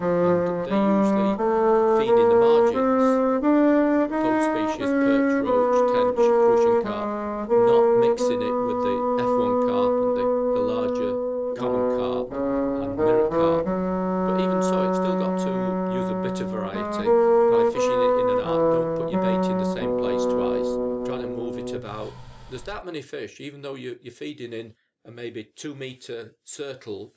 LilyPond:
\new Staff \with { instrumentName = "bassoon" } { \time 4/4 \tempo 4 = 88 f4 g4 a4 ais4 | c'4 d'4 dis'4 cis'4 | b4 ais4 gis4 ais4 | b1~ |
b4 b,4 cis4 dis8 e8 | fis1~ | fis8 gis8 ais4 b4 e4 | fis4 b,2. | }